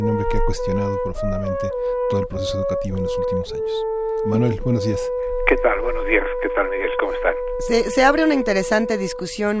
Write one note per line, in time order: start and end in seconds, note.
0.00 0.55 A#4
0.55 1.13 B4
1.15 1.44 D#5
1.44 1.70 C#5
1.70 2.28 B4
2.30 2.88 C#5
2.89 3.46 B4
3.46 4.60 A4
4.60 9.50 B4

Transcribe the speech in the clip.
un hombre que ha cuestionado profundamente todo el proceso educativo en los últimos años. Manuel, buenos días. ¿Qué tal? Buenos días. ¿Qué tal, Miguel? ¿Cómo están? Se, se abre una interesante discusión,